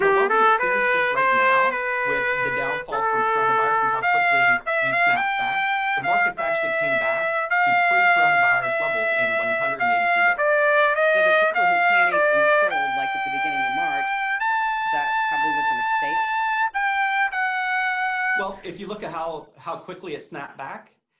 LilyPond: \new Staff \with { instrumentName = "trumpet" } { \time 4/4 \tempo 4 = 104 g'8 a'8 b'4 c''4 b'4~ | b'4 a'2 f''4 | e''8 f''8 g''4. f''8 e''4~ | e''4 f''2 e''4~ |
e''4 f''4 d''4 dis''4 | f''4 d''4 g''2~ | g''4 a''2.~ | a''4 g''4 fis''2 | }